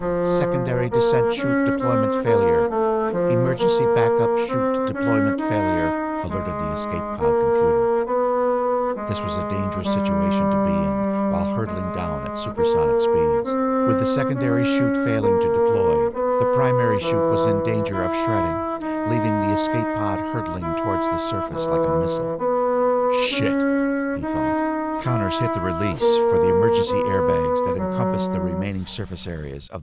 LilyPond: \new Staff \with { instrumentName = "bassoon" } { \time 4/4 \tempo 4 = 67 f4 ais8 cis'8 c'8 ais8 a8 f8 | ais4 c'8 cis'8 dis'4 gis4 | ais4 b4 gis4 g4~ | g4 gis4 ais4 c'4 |
cis'4 ais4 b4 e4 | e'4 dis'2 e'4 | e4 b4 cis'4 dis'4 | e'4 ais4 b4 fis4 | }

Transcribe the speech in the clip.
Secondary descent chute deployment failure. Emergency backup chute deployment failure, alerted the escape pod computer. This was a dangerous situation to be in while hurtling down at supersonic speeds. With the secondary chute failing to deploy, the primary chute was in danger of shredding, leaving the escape pod hurtling towards the surface like a missile. Shit, he thought. Connors hit the release for the emergency airbags that encompassed the remaining surface areas of